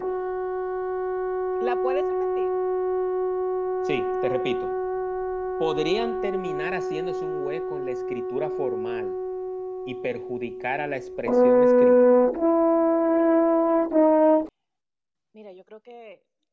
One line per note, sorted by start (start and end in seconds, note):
0.00 11.23 F#4
11.26 12.33 B3
12.34 13.90 E4
13.90 14.44 D#4